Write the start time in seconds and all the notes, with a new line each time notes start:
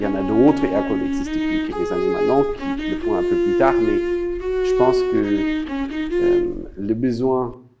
0.00 C#4
1.25 D#4
1.71 G#4
2.59 C#4
2.78 D#4
3.01 F4
4.39 F#4
5.23 D#4
5.68 C#4
5.90 D#4
6.10 F4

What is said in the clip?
y en a d'autres, et Accord existe depuis quelques années maintenant, qui, le font un peu plus tard, mais je pense que le besoin